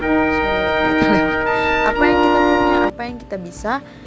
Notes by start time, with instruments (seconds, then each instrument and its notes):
0.00 bassoon D#4, saxophone D#4, trumpet A#4, oboe G5
1.45 oboe A5
1.94 bassoon D4, saxophone F4, oboe A#5